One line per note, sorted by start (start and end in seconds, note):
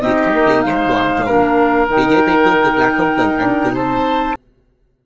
0.00 0.31 C4
0.00 1.25 D#4
0.00 0.65 G4
0.00 0.61 D#5
0.32 0.64 A#3
0.61 1.26 G#3
0.61 1.25 C5
0.61 1.86 F5
1.25 1.88 A#3
1.25 1.87 D4
1.25 3.73 A#4
1.87 3.13 D#3
1.87 4.36 D#4
1.87 3.74 G5
3.16 3.40 D#4
3.40 3.71 D4
3.73 4.36 C4
3.73 4.36 C5
3.73 4.36 A5